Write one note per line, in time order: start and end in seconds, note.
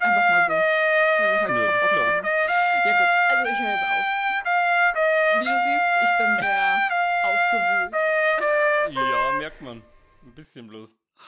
0.00 0.49 F5
0.49 1.47 D#5
1.47 2.21 D5
2.23 2.48 D#5
2.48 3.44 F5
3.44 4.44 G5
4.44 4.94 F5
4.94 5.44 D#5
5.45 6.42 F5
6.42 6.90 G5
6.90 7.89 F5
7.92 8.40 D#5
8.40 8.90 D5
8.95 9.45 C5